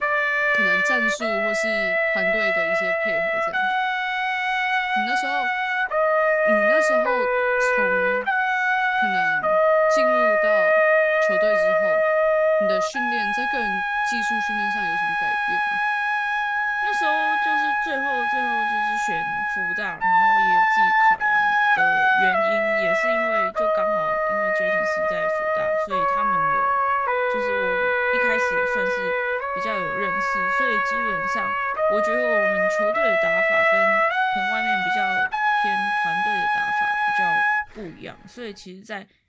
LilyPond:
\new Staff \with { instrumentName = "trumpet" } { \time 4/4 \tempo 4 = 51 d''4 e''2 fis''4~ | fis''4 dis''4 b'4 fis''4 | dis''2. gis''4~ | gis''1~ |
gis''4 a''4 gis''8 fis''8 e''4 | dis''2 cis''4 b'4~ | b'4 cis''2 dis''4 | e''4 fis''4 gis''2 | }